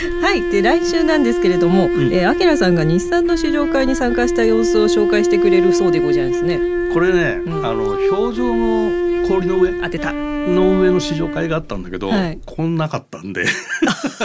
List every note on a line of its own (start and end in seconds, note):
0.00 3.24 F4
3.26 4.06 E4
4.06 7.50 F4
7.50 8.31 G4
8.35 9.95 F4
9.95 11.58 D4